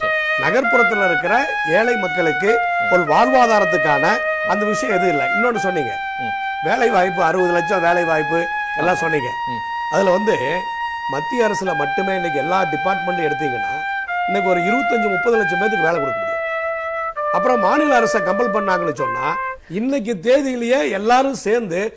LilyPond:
\new Staff \with { instrumentName = "trumpet" } { \time 4/4 \tempo 4 = 98 dis''4 f''8 fis''8 gis''4 fis''4 | f''4 dis''2. | f''4 g''2. | gis''2. ais''4~ |
ais''2. g''4~ | g''2. f''4~ | f''4 g''4 e''2 | d''2. c''4 | }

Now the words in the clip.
நகர்ப்புறத்துல இருக்கிற ஏழை மக்களுக்கு ஒரு வாழ்வாதாரத்துக்கான அந்த விஷயம் எதுவும் இல்லை. இன்னொன்னு சொன்னீங்க. வேலை வாய்ப்பு அறுபது லட்சம் வேலை வாய்ப்பு எல்லாம் சொன்னீங்க. அதுல வந்து மத்திய அரசுல மட்டுமே இன்னைக்கு எல்லா டிபார்ட்மெண்ட்டும் எடுத்தீங்கன்னா இன்னைக்கு ஒரு இருபத்தஞ்சு முப்பது லட்சம் பேருக்கு வேலை கொடுக்க முடியும். அப்புறம் மாநில அரசை கம்பல் பண்ணாங்கன்னு சொன்னா இன்னைக்கு தேதியிலேயே எல்லாரும் சேர்ந்து